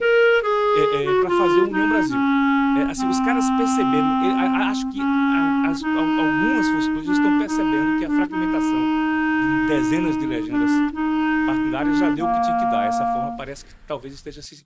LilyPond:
\new Staff \with { instrumentName = "clarinet" } { \time 4/4 \tempo 4 = 143 ais'4 gis'4. fis'8 f'4 | dis'4 cis'2 c'4~ | c'2.~ c'8. cis'16~ | cis'4.~ cis'16 dis'2~ dis'16~ |
dis'8. d'4 dis'4. d'8 dis'16~ | dis'1~ | dis'4 d'4 dis'2 | d'4 ais2. | }